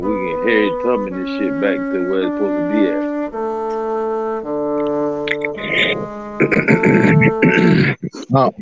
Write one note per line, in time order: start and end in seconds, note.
0.01 1.09 B3
1.09 2.20 C#4
2.20 3.31 D4
3.31 4.42 A3
4.42 5.54 D3
5.56 6.66 G#3
6.66 7.77 A3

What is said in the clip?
we can Harriet Tubman this shit back to where it's supposed to be at. oh,